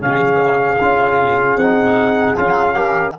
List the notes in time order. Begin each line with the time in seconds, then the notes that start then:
0.00 C#3 C#4 G#4 F5
0.81 C#4 F4
1.56 C4 D#4 F#5
2.36 C#4 F4 F5
2.75 G4 A#4